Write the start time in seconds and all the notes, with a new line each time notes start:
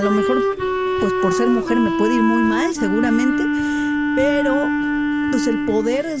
0.00 G4
0.57 F#4
1.64 E4
2.74 D4